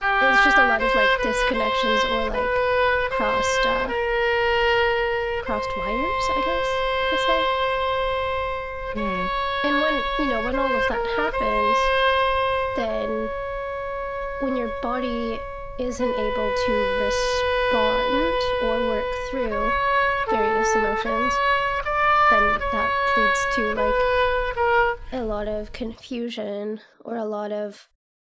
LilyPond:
\new Staff \with { instrumentName = "oboe" } { \time 4/4 \tempo 4 = 77 g'4 c''8 b'8 c''4 b'4 | c''4 ais'2 c''4~ | c''2.~ c''8 cis''8~ | cis''4. c''8 ais'8 c''4.~ |
c''8 cis''2.~ cis''8~ | cis''8 b'2.~ b'8~ | b'4 cis''4 a'4 cis''4 | d''4 cis''4. b'4 ais'8 | }